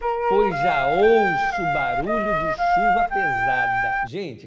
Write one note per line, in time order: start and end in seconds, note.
0.01 0.51 A#4
0.51 1.02 F5
1.02 1.52 G5
1.52 2.03 F5
2.05 2.56 D#5
2.57 3.08 F5
3.09 4.07 G5